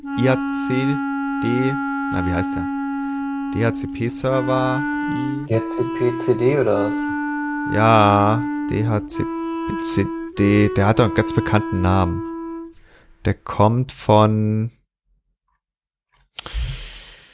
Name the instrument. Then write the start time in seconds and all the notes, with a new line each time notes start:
clarinet
0.00 C#4
4.26 D4
5.49 E4
6.68 D4
9.10 E4
10.32 F#4
10.90 E4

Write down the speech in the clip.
IACD, na wie heißt der? DHCP-Server, I, Der CPCD oder was? ja, DHCP-CD, der hat doch einen ganz bekannten Namen. Der kommt von